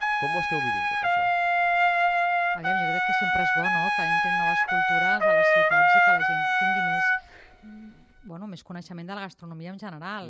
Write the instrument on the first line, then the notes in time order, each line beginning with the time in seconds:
trumpet
0.00 G#5
1.03 F5
2.63 F#5
3.63 G#5
4.67 F#5
5.20 D#5
5.70 F5
6.19 F#5